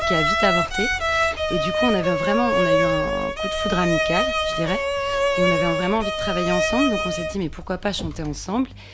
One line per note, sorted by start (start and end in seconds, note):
0.00 0.67 E5
0.70 1.00 F#5
1.00 1.33 E5
1.36 2.02 D#5
2.02 3.36 C#5
3.36 4.66 D#5
4.66 5.99 C#5
6.00 7.34 D#5